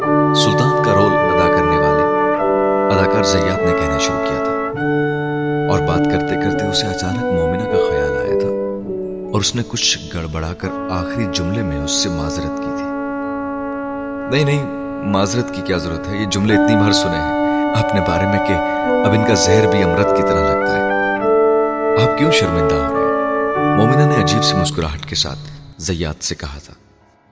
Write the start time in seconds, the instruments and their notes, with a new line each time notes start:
0.00 tuba D3, trombone D4, horn F#4, trumpet D5
1.19 tuba F#3, horn A4
2.37 tuba G3, horn B4, trumpet E5
3.54 tuba A3, trombone C#4, horn A4
4.73 tuba D3, trombone D4, trumpet F#5
5.92 tuba D4
6.52 tuba C#4
7.09 tuba B3, horn B4
7.68 tuba A3
8.25 tuba G3, trumpet E5
8.84 tuba F#3, horn A4
9.44 tuba A3
10.61 trombone C#4
16.49 tuba D4, trombone D4, trumpet F#5
17.66 tuba C#4
18.84 tuba B3, horn B4
19.44 tuba A3
20.02 tuba G3, trumpet E5
20.61 trumpet F#5
20.89 trumpet G5
21.19 tuba A3, horn A4, trumpet E5
22.40 trombone C#4
22.94 trumpet D5
23.54 tuba D3, trombone F#4